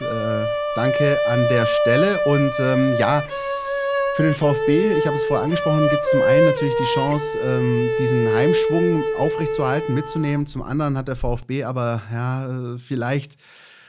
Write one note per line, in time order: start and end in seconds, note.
0.00 3.27 D5
3.29 4.38 C#5
4.40 5.49 A4
5.50 6.04 D5
6.04 6.56 C5
6.56 7.11 A#4
7.13 10.40 A4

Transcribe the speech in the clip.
Äh, danke an der Stelle. Und ähm, ja, für den VfB, ich habe es vorher angesprochen, gibt es zum einen natürlich die Chance, ähm, diesen Heimschwung aufrechtzuerhalten, mitzunehmen. Zum anderen hat der VfB aber ja, vielleicht